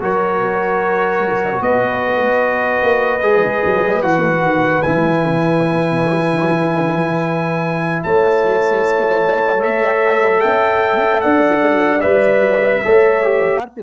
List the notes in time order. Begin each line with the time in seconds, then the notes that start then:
0.00 F#3 F#4 A#4 C#5
1.61 B3 B4 D#5
2.82 A#3
3.22 G#3 G#4
3.64 F#3
4.02 E3 F#4 F#5
4.42 D#3
4.82 E3 E4 G#5
8.03 A3 C#5 A5
9.59 A4 E5
10.40 C#4 E5 G5
11.20 D4 D5 F#5
12.01 G3 B4 E5
12.84 A3 A4 C#5
13.23 G4